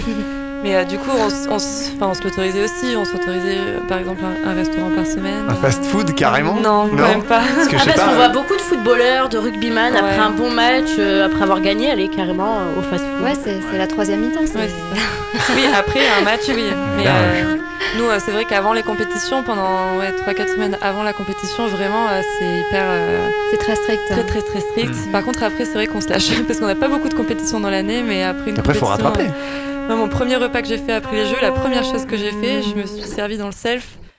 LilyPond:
\new Staff \with { instrumentName = "cello" } { \time 4/4 \tempo 4 = 58 cis'2 f'2 | dis'4 cis'4 gis4 cis'8 dis'8 | f'4 dis'2. | cis'4 dis'4 gis'2 |
cis'8 dis'8 f'2 fis'4 | gis'1 | dis'2. cis'4~ | cis'2 c'4 gis4 | }